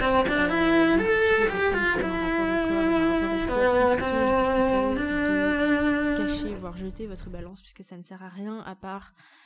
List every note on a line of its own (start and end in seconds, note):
0.00 0.25 C4
0.28 0.49 D4
0.49 0.98 E4
0.98 1.48 A4
1.49 1.73 G4
1.73 1.98 F4
2.01 3.48 E4
3.48 3.98 B3
4.00 4.97 C4
4.97 6.47 D4